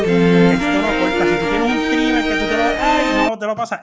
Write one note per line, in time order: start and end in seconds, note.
0.00 0.57 F3
0.00 0.55 A4
0.07 0.59 C4
0.07 1.66 F5
0.57 0.85 A#3
0.57 0.84 D4
0.57 2.22 A#4
0.84 1.11 D#4
0.91 1.12 C4
1.12 1.40 D4
1.12 1.39 F4
1.40 1.67 A#3
1.40 1.68 D4
1.66 2.22 D#4
1.66 2.49 D#4
1.66 2.75 G5
2.22 2.77 A#4
2.22 3.29 D#5
2.49 2.76 D4
2.77 3.29 C4
2.77 3.29 D#4
2.77 3.29 A5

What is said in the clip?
Esto no corta. Si tú tienes un trimmer que tú te lo. ¡Ay! No, te lo pasas.